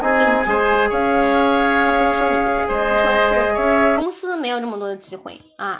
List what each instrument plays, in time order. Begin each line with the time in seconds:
0.00 bassoon C4, trombone D#4, oboe G#4, flute G#5
0.45 bassoon G#3, trombone G#4, oboe C5
0.89 bassoon C#4, oboe C#5, flute F5
2.67 bassoon G#3, oboe C5, flute D#5
3.53 bassoon C#4, oboe C#5, flute E5